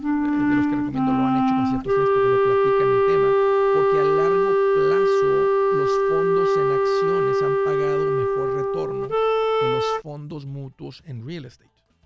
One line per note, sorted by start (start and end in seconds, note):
0.00 0.91 D4
0.91 1.82 C4
1.84 9.09 G4
9.09 10.00 A4